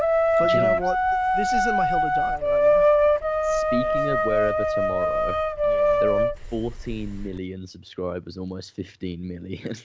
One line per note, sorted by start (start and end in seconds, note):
0.00 0.79 E5
0.80 2.38 F#5
2.40 3.19 D5
3.20 5.56 D#5
5.56 6.35 D5